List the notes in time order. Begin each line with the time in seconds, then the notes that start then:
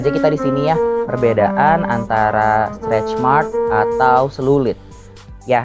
0.00 C#4
0.36 C4
0.72 A#3
1.06 G#3
1.36 G3
2.08 G#3
2.81 A3
3.51 A#3